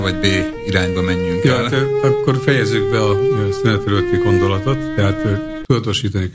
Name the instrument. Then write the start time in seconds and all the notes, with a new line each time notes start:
viola
0.00 D#4
0.52 A#4
1.69 G#4
2.27 G4
3.95 F4
4.51 D#4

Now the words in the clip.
vagy B irányba menjünk ja, el. Hát, akkor fejezzük be a szünet előtti gondolatot, tehát tudatosítani